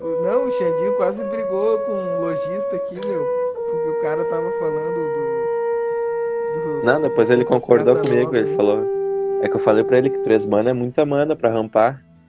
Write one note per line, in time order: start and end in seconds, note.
0.00 1.16 B4
1.16 2.92 C#5
2.96 3.55 B4
3.55 7.66 A#4
7.66 8.25 G#4
8.26 10.61 G4